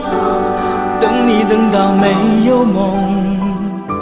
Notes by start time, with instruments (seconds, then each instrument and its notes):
0.00 bassoon G2, clarinet B3, oboe D4, flute G4